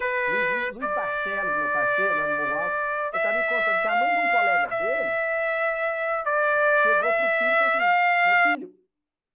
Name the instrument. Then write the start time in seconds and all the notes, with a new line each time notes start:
trumpet
0.00 B4
0.81 D5
3.12 E5
3.88 F5
4.70 E5
6.25 D5
7.02 E5
7.80 F5